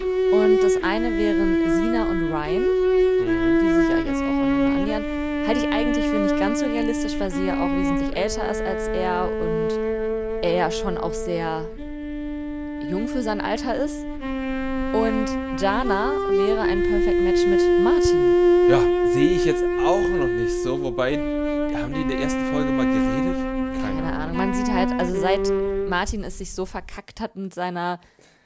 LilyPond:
\new Staff \with { instrumentName = "viola" } { \time 4/4 \tempo 4 = 74 fis'4 e'2 fis'4 | e'4 cis'4 d'2~ | d'4 cis'4 a2~ | a2~ a8 d'4.~ |
d'4. c'2 g'8~ | g'8 f'2.~ f'8~ | f'2 d'4 c'4~ | c'2 b4 g4 | }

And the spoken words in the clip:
Und das eine wären Sina und Ryan, die sich ja jetzt auch aneinander annähern. Halte ich eigentlich für nicht ganz so realistisch, weil sie ja auch wesentlich älter ist als er und er ja schon auch sehr jung für sein Alter ist. Und Jana wäre ein Perfect Match mit Martin. Ja, sehe ich jetzt auch noch nicht so, wobei, haben die in der ersten Folge mal geredet? Keine, Keine Ahnung. Man sieht halt, also seit Martin es sich so verkackt hat mit seiner